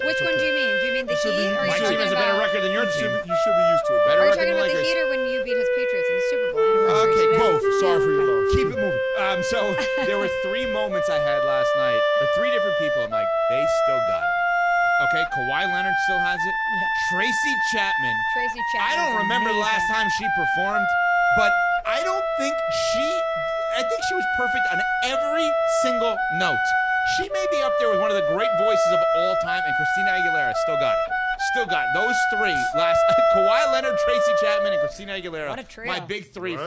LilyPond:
\new Staff \with { instrumentName = "clarinet" } { \time 4/4 \tempo 4 = 55 c''4 d''2 e''8 d''8 | c''4 b'4 a'4 g'4 | c''2 d''2 | e''4 f''4 g''4 a''4~ |
a''4 ais''4 a''8 g''8 f''4 | e''2 fis''4 e''4 | fis''4 d''4 e''4 fis''4 | e''8 fis''16 g''16 fis''4 e''4 d''4 | }